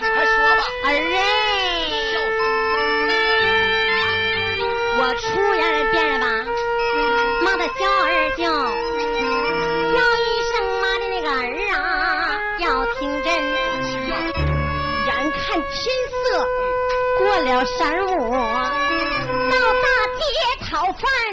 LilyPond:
\new Staff \with { instrumentName = "oboe" } { \time 4/4 \tempo 4 = 95 a'4 b'2 a'4~ | a'2.~ a'16 ais'8.~ | ais'16 a'2 ais'4.~ ais'16~ | ais'16 c''4 ais'2~ ais'8.~ |
ais'2~ ais'8 fis'4 gis'8 | ais'8 c''2 cis''4.~ | cis''4. b'2~ b'8~ | b'4 cis''4. b'4. | }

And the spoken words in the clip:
你快说吧。儿哎，孝顺。我出言别人吧。妈的叫儿叫，叫一声妈的那个儿啊，要听真。眼看天色过了晌午，到大街讨饭，